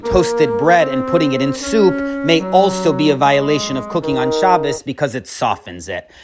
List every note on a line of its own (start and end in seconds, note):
0.03 0.78 A#3
0.78 1.58 C4
1.60 2.39 C#4
2.39 3.19 F#3
3.19 3.99 G#3
4.00 4.78 D#3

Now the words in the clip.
toasted bread and putting it in soup may also be a violation of cooking on Shabbos because it softens it.